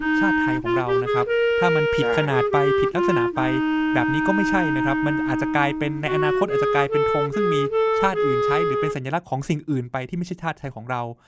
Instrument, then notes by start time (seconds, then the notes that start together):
clarinet
0.00 D#4
0.62 F4
0.85 G4
1.04 G#4
1.26 A#4
2.29 G#4
2.50 G4
2.92 F4
3.32 D#4
6.04 F#4
6.46 G#4
6.88 A4
7.29 G#4
7.69 A4
8.12 G#4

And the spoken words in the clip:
ชาติไทยของเรานะครับถ้ามันผิดใช่ขนาดไปผิดลักษณะไปแบบนี้ก็ไม่ใช่นะครับ มันอาจจะกลายเป็นในอนาคตอาจจะกลายเป็นธงซึ่งมีชาติอื่นใช้ หรือเป็นสัญลักษณ์ของสิ่งอื่นไปที่ไม่ใช่ชาติไทยของเรา